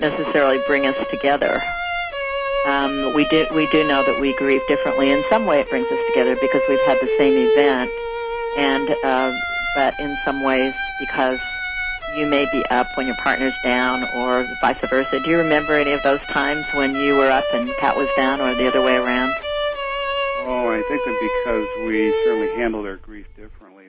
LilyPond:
\new Staff \with { instrumentName = "violin" } { \time 4/4 \tempo 4 = 85 cis''2 f''4 cis''4 | dis''4 cis''4 c''2 | ais'4 c''4 a'4 ais'4~ | ais'4 f''4 g''2 |
fis''4 e''4 fis''2~ | fis''4 e''2 fis''4 | e''8 d''8 cis''4 d''4 e''8 d''8 | cis''4 b'2 a'4 | }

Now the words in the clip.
necessarily bring us together. Um, we do we do know that we grieve differently. In some way, it brings us together because we've had the same event, and uh, but in some ways because you may be up when your partner's down, or vice versa. Do you remember any of those times when you were up and Pat was down, or the other way around? Oh, I think that because we certainly handled our grief differently,